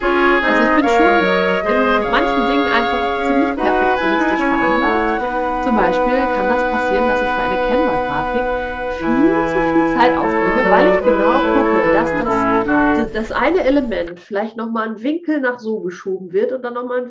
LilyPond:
<<
  \new Staff \with { instrumentName = "flute" } { \time 4/4 \tempo 4 = 147 cis''4 dis''4 f''4 dis''4~ | dis''4 f''2.~ | f''8. fis''4 gis''2 fis''16~ | fis''1~ |
fis''1~ | fis''2 gis''2~ | gis''4 cis''4 d''4 b'4 | cis''4 b'4 a'2 | }
  \new Staff \with { instrumentName = "oboe" } { \time 4/4 gis'2 cis''2 | c''4 cis''2.~ | cis''8. b'2 cis''4~ cis''16~ | cis''8. b'2.~ b'16~ |
b'1~ | b'1~ | b'4 a'2 b'4~ | b'8 a'4 gis'8 e'4 fis'4 | }
  \new Staff \with { instrumentName = "clarinet" } { \time 4/4 f'4 dis'4 ais'2 | gis'1~ | gis'8. fis'4 e'2~ e'16~ | e'8. dis'2.~ dis'16~ |
dis'1~ | dis'2 e'2~ | e'2 fis'4 e'4~ | e'4.~ e'16 d'16 cis'4 d'4 | }
  \new Staff \with { instrumentName = "bassoon" } { \time 4/4 cis'4 c'4 ais8 gis8 fis4 | gis4 cis2~ cis8. cis'16~ | cis'8. dis'4 e'8 dis'8 cis'8 b8 a16~ | a8. b2.~ b16~ |
b1~ | b2 e2~ | e4 a8 gis8 fis4 gis4 | a4 e4 a,4 d4 | }
>>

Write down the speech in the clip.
also ich bin schon in manchen Dingen einfach ziemlich perfektionistisch veranlagt. Zum Beispiel kann das passieren, dass ich für eine Canva-Grafik viel zu viel Zeit aufbringe, weil ich genau gucke, dass das das eine Element vielleicht nochmal ein Winkel nach so geschoben wird und dann nochmal ein